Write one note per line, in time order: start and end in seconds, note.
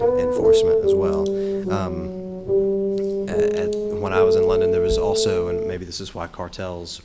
0.00 0.40 B3
0.41 0.83 A3
0.83 1.64 G3
1.64 2.47 F#3
2.47 3.29 G3
3.31 4.11 G#3
4.11 5.75 A3